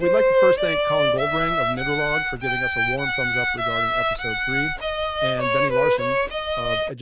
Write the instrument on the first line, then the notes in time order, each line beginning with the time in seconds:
violin
0.00 C5
0.57 D5
1.17 E5
1.76 F#5
2.40 G5
2.97 F#5
3.57 E5
4.18 F#5
4.80 D#5
5.39 C#5
5.69 B4
5.98 C#5
6.30 D#5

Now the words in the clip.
we'd like to first thank Colin Goldring of Nidrolog for giving us a warm thumbs up regarding episode three, and Benny Larsson of Edge